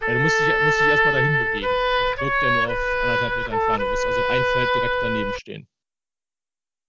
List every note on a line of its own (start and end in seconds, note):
0.01 1.62 A4
1.62 2.16 B4
2.17 2.68 C#5
2.68 3.49 B4
3.51 3.78 A4
3.78 5.39 B4